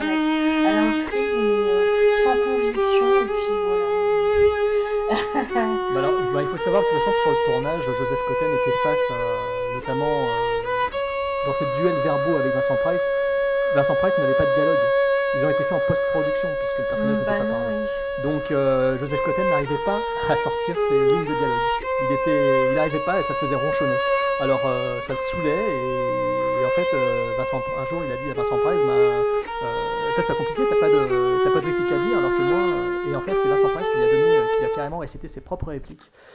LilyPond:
\new Staff \with { instrumentName = "violin" } { \time 4/4 \tempo 4 = 55 dis'4 gis'4. g'8 gis'4~ | gis'4 fis'4 ais'4 b'4~ | b'4 ais'8. b'16 cis''2~ | cis''1~ |
cis''4. c''8 ais'4 gis'8 ais'8 | c''4 cis''2 c''4~ | c''2 gis'4 ais'4 | gis'8 fis'8 f'4. g'8 a'4 | }